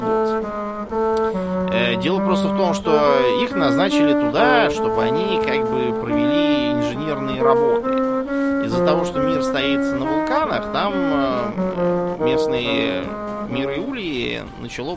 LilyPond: \new Staff \with { instrumentName = "bassoon" } { \time 4/4 \tempo 4 = 138 a4 gis4 a4 fis4~ | fis4 g4. a8 b4 | cis'4 d'4 d4 a4~ | a2 d'2 |
gis4 ais4 c'4 cis'4 | f4 c'4 cis'4 dis'4 | gis4 cis'4 gis8 fis8 f4 | dis4 cis4 gis4 cis4 | }